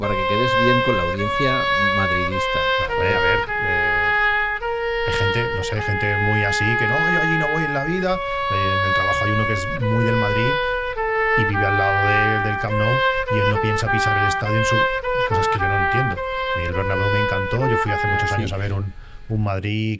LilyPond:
\new Staff \with { instrumentName = "oboe" } { \time 4/4 \tempo 4 = 104 c''2 cis''2 | c''4 ais'4 gis'2 | ais'2 gis'2~ | gis'2 cis''2~ |
cis''4 b'2 a'4 | g'2 c''4 b'8 a'8 | g'4 c''4 b'8 a'8 g'4 | c''4 b'4. a'8 gis'4 | }